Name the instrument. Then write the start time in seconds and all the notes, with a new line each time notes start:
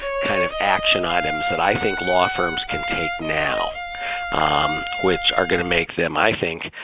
violin
0.00 C#5
0.50 D#5
1.08 F5
1.61 F#5
2.67 F5
3.20 D#5
3.74 F5